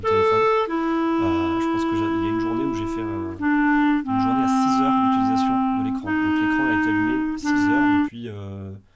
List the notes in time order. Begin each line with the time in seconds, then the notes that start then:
0.03 A4
0.67 E4
3.38 D4
4.03 C4
6.03 D#4
7.42 D4